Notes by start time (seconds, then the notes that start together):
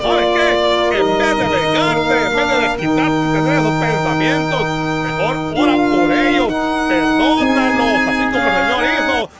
0.00 A#3 F4 A#4 D5
0.90 G3 D#4 D#5
1.40 D#3
1.84 A#3 F5
2.30 D4
2.78 D#3 D#4 G5
5.54 D4 F4 F5
6.43 D#4 F#5
7.36 C4 G#4 G#5
8.32 C#4 F5
8.76 D#4 F#5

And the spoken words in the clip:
¿Sabes qué? En vez de vengarte, en vez de desquitarte y tener esos pensamientos, mejor ora por ellos, perdónalos, así como el Señor hizo.